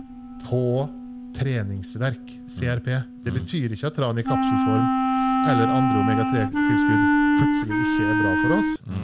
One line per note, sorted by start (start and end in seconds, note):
0.00 4.25 B3
4.25 6.51 C4
6.51 7.65 D4
7.67 8.76 D#4